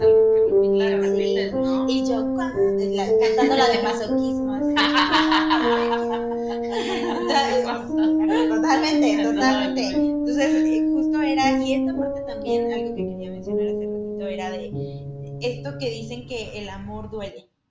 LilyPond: \new Staff \with { instrumentName = "tuba" } { \time 4/4 \tempo 4 = 118 a4 g2 c'4~ | c'4 g4 a4 ais4 | c'4 d'4 dis'4 ais4~ | ais2.~ ais8 dis'8~ |
dis'4. d'4 c'4 d'8~ | d'8 dis'2 c'4 cis'8~ | cis'8 ais4 fis4 gis4.~ | gis4 cis2. | }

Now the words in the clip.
algo que repites, Claro. que Sí. repites, ¿no? y yo la- cantando la de masoquismo, así. Totalmente, totalmente. Entonces, eh, justo era, y esta parte también, algo que quería mencionar hace ratito, era de esto que dicen que el amor duele.